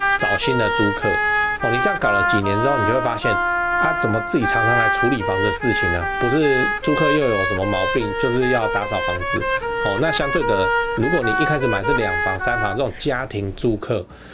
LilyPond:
\new Staff \with { instrumentName = "oboe" } { \time 4/4 \tempo 4 = 150 g'8 gis'8 ais'4. gis'4. | g'4 f'4 dis'2 | f'2. g'4~ | g'4 ais'4 gis'4 g'4 |
gis'4 c''4 cis''4 c''4 | ais'4 gis'8 ais'8 c''4 cis''8 c''8 | ais'4 gis'8 cis''8 ais'4. gis'8 | fis'4 b'8 ais'8 gis'4 fis'4 | }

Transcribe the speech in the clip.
找新的租客哦。你这样搞了几年之后，你就会发现。啊，怎么自己常常来处理房子的事情呢？不是租客又有什么毛病，就是要打扫房子。哦，那相对的，如果你一开始买是两房、三房这种家庭租客，